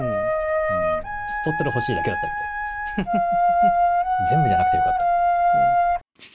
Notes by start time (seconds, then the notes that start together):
0.00 D#5
1.03 G#5
3.05 F5
4.03 F#5
4.97 F5